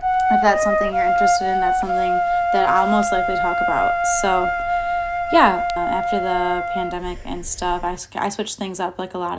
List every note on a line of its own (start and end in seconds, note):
0.00 0.44 F#5
0.44 0.90 D#5
0.91 1.37 F5
1.37 1.84 F#5
1.86 6.98 F5